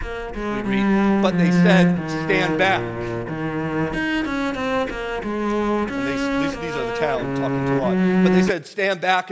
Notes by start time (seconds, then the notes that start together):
0.01 A#3
0.34 G#3
0.64 G3
1.31 F3
1.96 D#3
2.61 A#2
3.28 D#3
3.93 D#4
4.25 C#4
4.54 C4
4.89 A#3
5.23 G#3
5.88 C#4
6.53 A#3
7.20 C#3
7.82 F#3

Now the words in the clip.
we read, But they said, Stand back. Um, and they, these, these are the town talking to Lot. But they said, Stand back.